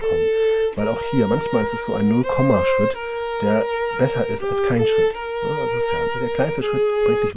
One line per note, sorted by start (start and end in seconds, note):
0.00 0.73 A4
0.77 2.23 A#4
2.23 2.94 C5
2.94 4.39 A#4
4.39 4.76 G4
4.78 5.14 A4
5.14 6.60 A#4
6.60 7.33 G#4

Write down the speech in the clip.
kommen. Weil auch hier, manchmal ist es so ein Null-Komma-Schritt, der besser ist als kein Schritt. Ne? Also ist ja, der kleinste Schritt bringt dich